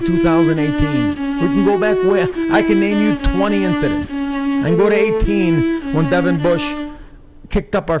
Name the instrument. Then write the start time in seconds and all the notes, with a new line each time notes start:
viola
0.00 E4
0.56 D4
1.16 C#4
1.72 F#4
2.35 E4
2.89 D4
3.19 C#4
3.46 D4
4.09 C#4
4.65 A3
5.25 E4
5.81 C#4
6.38 D4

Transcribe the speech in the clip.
2018. We can go back where I can name you 20 incidents. I can go to 18 when Devin Bush kicked up our